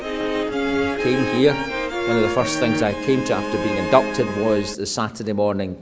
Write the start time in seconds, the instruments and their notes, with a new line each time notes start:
0.00 cello C4, viola D#4, violin G#4 D#5
0.48 cello C#4, viola C#4, violin F5
0.97 cello C4, viola D#4, violin G#5
1.41 cello A#3, viola C#4, violin A#4 G5
1.68 viola D#4, violin C5
1.89 viola F4, violin C#5 F5
2.37 cello D#3, viola D#4, violin G5
2.85 cello G#3, violin C5 G#5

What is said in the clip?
I came here, one of the first things I came to after being inducted was the Saturday morning